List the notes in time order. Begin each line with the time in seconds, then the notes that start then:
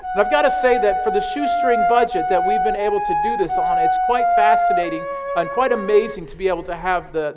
0.00 F#5
1.37 F5
2.06 F#5
2.76 G#5
3.46 F#5
4.14 F5
4.82 C#5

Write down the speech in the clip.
And I've got to say that for the shoestring budget that we've been able to do this on, it's quite fascinating and quite amazing to be able to have the,